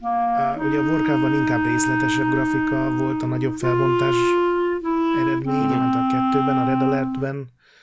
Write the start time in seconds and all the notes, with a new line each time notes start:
0.00 A#3
0.56 D#4
3.60 F4
4.81 E4
5.42 C4